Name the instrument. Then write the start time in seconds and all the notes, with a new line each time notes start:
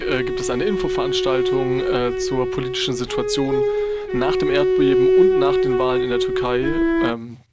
viola
0.00 F#4
3.07 G#4
4.08 F#4
6.61 E4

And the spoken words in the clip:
äh, gibt es eine Infoveranstaltung äh, zur politischen Situation nach dem Erdbeben und nach den Wahlen in der Türkei. Ähm,